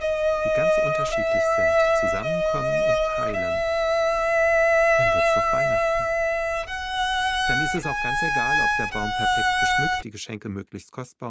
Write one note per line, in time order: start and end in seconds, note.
0.00 1.11 D#5
1.11 2.22 E5
2.22 3.33 D#5
3.33 6.66 E5
6.66 7.77 F#5
7.82 8.91 G#5
8.91 10.02 F#5